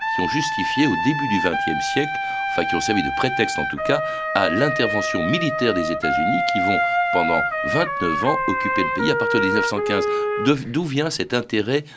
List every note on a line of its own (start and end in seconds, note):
0.00 1.50 A5
1.51 3.76 G5
3.77 6.01 D#5
6.01 7.51 F5
7.51 7.86 D#5
7.86 8.24 C#5
8.25 8.98 C5
8.98 9.73 A#4
9.76 10.51 G#4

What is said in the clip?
qui ont justifié au début du XXe siècle, enfin qui ont servi de prétexte en tout cas, à l'intervention militaire des États-Unis qui vont pendant 29 ans occuper le pays à partir de 1915. D'où vient cet intérêt